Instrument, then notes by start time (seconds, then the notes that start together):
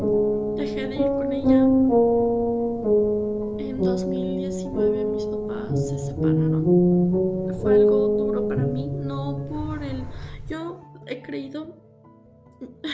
tuba
0.00 G#3
0.95 C#4
1.44 C4
1.89 A#3
2.83 G#3
3.78 F#3
4.75 G#3
5.69 C#3
6.16 D#3
6.64 F3
7.11 F#3
7.63 G#3
8.56 C#3